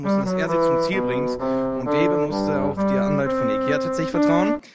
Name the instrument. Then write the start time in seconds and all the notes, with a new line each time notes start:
bassoon
0.04 G3
0.24 F#3
0.46 E3
0.90 B2
1.38 C3
1.84 D3
2.28 G2
2.75 G3
3.23 C4
4.12 D4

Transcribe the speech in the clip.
mussten, dass er sie zum Ziel bringt. Und Ebe musste auf die Anleitung von Ikea tatsächlich vertrauen,